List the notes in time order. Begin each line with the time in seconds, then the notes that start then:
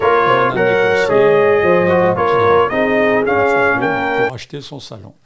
0.00 A#3 F4 A#4 C#5
0.26 C5
0.52 F#3 A#4 C#5 F#5
1.08 G#3 G#4 D#5
1.62 F3 C5
1.88 F#4
2.15 A#3 F4 A#4 C#5
2.69 C4 D#4 G#4 D#5
3.25 C#4 F5
3.76 A#3 A#4 G5